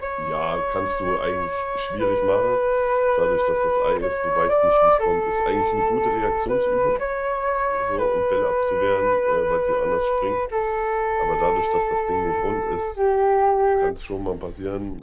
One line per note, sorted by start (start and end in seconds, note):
0.00 1.99 C#5
1.99 3.99 B4
4.00 4.49 C#5
4.49 4.99 D5
4.99 6.48 A4
6.48 6.98 B4
6.98 7.98 C#5
7.98 10.48 B4
10.50 12.95 A4
12.95 13.95 G4